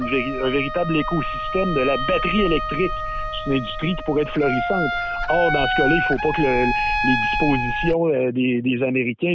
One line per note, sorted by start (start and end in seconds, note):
0.00 4.39 D#5
4.39 5.27 F5
5.27 6.15 F#5
6.17 7.93 G#5